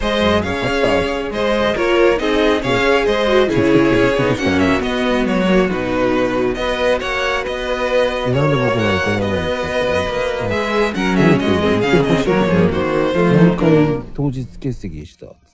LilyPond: <<
  \new Staff \with { instrumentName = "violin" } { \time 4/4 \tempo 4 = 137 dis''4 f''2 dis''4 | cis''4 dis''4 f''4 dis''4 | cis''2 fis''8 e''8 dis''4 | cis''4 b'2 dis''4 |
fis''4 dis''2 cis''4 | fis''4 dis''2. | e''4 fis''8 e''8 dis''4 f''8 dis''8 | cis''4 c''2 ais'4 | }
  \new Staff \with { instrumentName = "violin" } { \time 4/4 c''4 cis''2 c''4 | ais'4 gis'4 cis''4 c''4 | gis'2 fis'2~ | fis'2. b'4 |
cis''4 b'2 cis''4~ | cis''4 b'2.~ | b'4 ais'8 gis'8 fis'8 gis'4. | ais'8 gis'8 fis'4 f'8 dis'8 d'4 | }
  \new Staff \with { instrumentName = "viola" } { \time 4/4 gis'1 | f'4 dis'4 gis'4. fis'8 | e'4. dis'8 cis'4 b4~ | b8 ais8 dis'2 fis'4~ |
fis'1~ | fis'1 | gis'4 cis'4. c'8 cis'8 c'8 | ais2 a4 ais4 | }
  \new Staff \with { instrumentName = "cello" } { \time 4/4 gis4 cis'2 gis4 | ais4 c'4 cis'4 gis4 | cis4 cis'8 b8 ais4 b4 | fis4 b,2 b4 |
ais4 b2 ais4~ | ais4 b2 ais4 | gis4 fis4 gis4 cis4 | fis8 f8 dis4 f4 ais,4 | }
>>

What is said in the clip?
うん、わかったって言って、しで、シフト削っていくしかないんだよね。うん。で、なんで僕のこんななんですかって言ったら、お前、何言ってんだよ。いてほしい時に何回当日欠席したって